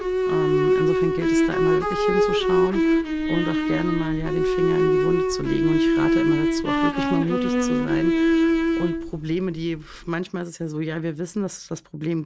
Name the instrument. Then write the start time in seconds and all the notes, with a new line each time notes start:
viola
0.00 F#4
1.21 E4
1.52 F#4
1.81 G#4
2.40 F#4
2.74 E4
3.04 D#4
4.24 F#4
5.45 E4
6.64 D4
6.93 C#4
7.29 B3
7.87 E4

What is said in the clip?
Ähm, insofern gilt es da immer wirklich hinzuschauen und auch gerne mal ja den Finger in die Wunde zu legen. Und ich rate immer dazu, auch wirklich mal mutig zu sein und Probleme, die manchmal ist es ja so, ja, wir wissen, dass es das Problem